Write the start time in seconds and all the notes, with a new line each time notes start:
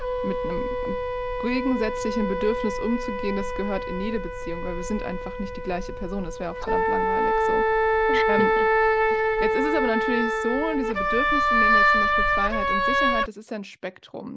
0.00 B4
6.66 A4
10.94 D5
12.50 C#5